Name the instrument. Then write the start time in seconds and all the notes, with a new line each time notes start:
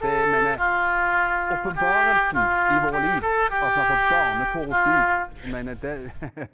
oboe
0.00 A4
0.57 F4
1.75 G4
2.34 F4
2.91 G4
3.21 A4
3.50 G4
4.70 F4